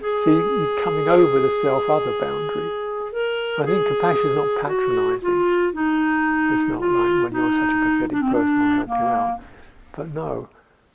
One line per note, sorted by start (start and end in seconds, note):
0.00 3.12 G#4
3.12 3.64 A#4
3.64 4.65 G#4
4.65 5.17 F#4
5.21 5.73 F4
5.73 6.77 D#4
6.78 7.30 F4
7.30 8.08 D#4
8.09 8.21 D4
8.21 8.32 C4
8.32 8.85 D4
8.86 9.38 A#3